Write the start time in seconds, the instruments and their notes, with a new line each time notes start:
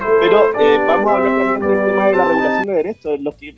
0.00 tuba A3, trombone E4, horn A4, trumpet C5
0.53 tuba B3, trombone D4, horn G4, trumpet D5
1.06 trombone C4, tuba C4, trumpet E5
1.59 trombone G3, tuba B3, trumpet D5
2.11 trombone C4, tuba C4, trumpet A5
2.38 trombone D#4